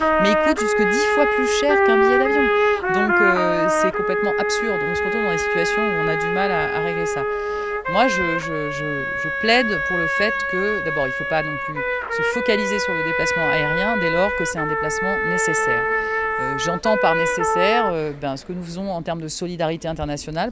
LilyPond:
\new Staff \with { instrumentName = "trumpet" } { \time 4/4 \tempo 4 = 107 dis'4 gis'2 g'4 | gis'4 fis'8 f'8 dis'4 gis'4~ | gis'1~ | gis'2 c''4 cis''4~ |
cis''1~ | cis''4 b'8 ais'8 b'2~ | b'2 a'2~ | a'2 b'4 a'4 | }